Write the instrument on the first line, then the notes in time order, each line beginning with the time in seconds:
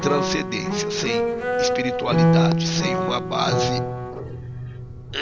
double bass
0.00 F#3
0.69 G#3
1.05 A#3
1.40 B3
2.10 E3
2.80 F#3
3.49 B2